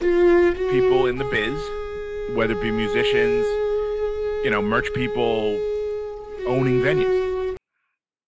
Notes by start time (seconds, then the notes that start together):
0.01 F4
0.55 F#4
1.16 G#4
6.38 F#4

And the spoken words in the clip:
people in the biz, whether it be musicians, you know, merch people owning venues?